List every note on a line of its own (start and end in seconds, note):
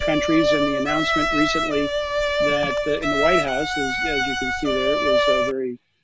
0.00 0.85 D5
0.85 1.70 E5
1.70 3.00 D5
3.02 3.45 E5
3.47 4.64 F#5
4.64 5.51 D5